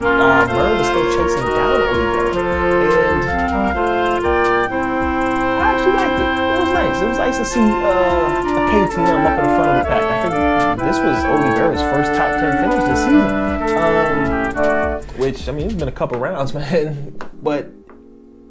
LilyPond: <<
  \new Staff \with { instrumentName = "flute" } { \time 4/4 \tempo 4 = 128 ais'4 f''4 cis''4 dis''4 | cis''4 c''2 f''4~ | f''4 g''2.~ | g''1 |
a''2 ais''4 a''8 g''8 | f''4 e''4 f''4 g''4~ | g''4 fis''2. | e''2. d''4 | }
  \new Staff \with { instrumentName = "oboe" } { \time 4/4 f'4 c''4. ais'4.~ | ais'4 a'2~ a'8 ais'8 | c''4 d''4 c''2~ | c''1~ |
c''2 d''4 a'4~ | a'8 b'8 cis''4 d''4 b'4 | cis''4 a'2 b'4~ | b'4 a'4. g'8 fis'4 | }
  \new Staff \with { instrumentName = "clarinet" } { \time 4/4 cis'4 f'2 fis'4 | f'2. c'4 | f'2 e'2~ | e'1 |
f'2. e'4 | f'4 a'2 e'4~ | e'4 d'2.~ | d'2 cis'4 a4 | }
  \new Staff \with { instrumentName = "bassoon" } { \time 4/4 ais4 a4 ais4 dis4 | ais4 f2~ f8 g8 | a4 ais4 c'2~ | c'1 |
f'4 e'4 d'4 cis'4 | d'4 a4 d'4 e'4 | a4 d4 d'8 cis'8 b8 a8 | g4 a4 a,4 d4 | }
>>